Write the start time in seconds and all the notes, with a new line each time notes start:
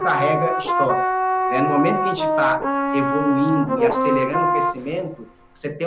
0.00 F#4
0.67 F4
0.88 F#4
2.18 D#4
2.62 C#4
3.67 C4
3.77 A#3
3.93 C4
4.32 F4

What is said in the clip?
carrega estoque. Né? No momento que a gente está evoluindo e acelerando o crescimento, você tem